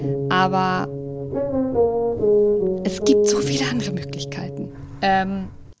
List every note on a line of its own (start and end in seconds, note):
0.00 1.29 C#3
1.33 1.52 C#4
1.52 1.73 C4
1.74 2.17 A#3
2.19 2.59 G#3
2.59 3.00 F#3
3.00 3.43 G#3
3.43 4.72 C#3